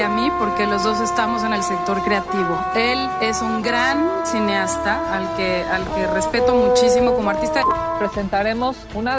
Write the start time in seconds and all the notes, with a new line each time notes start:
0.00 F4
2.27 F#4
3.62 E4
5.90 D#4
6.34 B3
7.21 D#4
7.68 E4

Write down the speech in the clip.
a mí porque los dos estamos en el sector creativo. Él es un gran cineasta al que, al que respeto muchísimo como artista. Presentaremos una